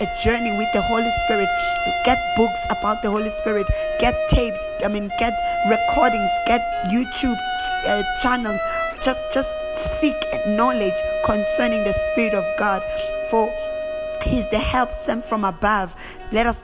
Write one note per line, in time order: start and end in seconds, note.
0.00 3.15 F5
3.16 5.08 D#5
5.08 7.02 F5
7.02 8.44 F#5
8.44 8.93 E5
8.97 15.50 D#5